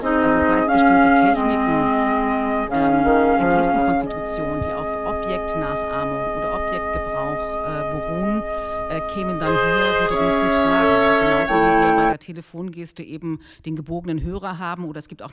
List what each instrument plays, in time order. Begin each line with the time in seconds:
0.00 bassoon C4, clarinet D#4, oboe G#4, flute D#5
0.66 clarinet C#4, bassoon C#4, flute F5
1.32 bassoon G#3, clarinet C4, flute D#5
2.67 bassoon C#3, clarinet C#4, flute F5
3.03 bassoon D#3
3.39 bassoon F3
3.73 bassoon C#3
4.04 bassoon G#3, clarinet C4, flute D#5
9.42 clarinet G#4, oboe C5
10.09 bassoon C#4, oboe C#5, flute E5
10.79 clarinet A4
11.47 bassoon A3, clarinet E4, flute G5